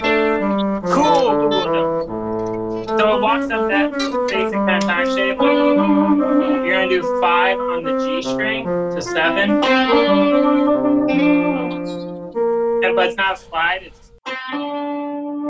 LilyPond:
\new Staff \with { instrumentName = "bassoon" } { \time 4/4 \tempo 4 = 146 a4 g4 f8 e8 d4 | e4 a,2 a8 b8 | cis'8 a8 d'8 cis'8 b8 a8 g4 | c'4 b4 g4 c'4~ |
c'4 b2 c'4 | c4 f4 f'8 e'8 d'8 c'8 | ais8 g8 c'4 c4 f4~ | f2 ais2 | }